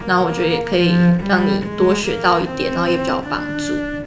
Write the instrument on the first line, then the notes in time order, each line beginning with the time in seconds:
cello
0.00 A#3
0.78 F3
1.21 G3
1.64 G#3
2.04 A#3
2.45 C4
3.23 D4